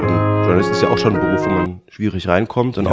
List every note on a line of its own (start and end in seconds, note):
0.00 0.53 G#2
0.00 0.55 C4
0.00 0.56 D#4
0.00 0.56 G#4
0.53 1.08 F3
0.53 1.11 C#4
0.53 1.10 G#4
0.53 1.11 C#5
1.10 1.66 D#3
1.10 1.66 D#4
1.10 1.65 F#4
1.10 1.41 A#4
1.41 1.66 C5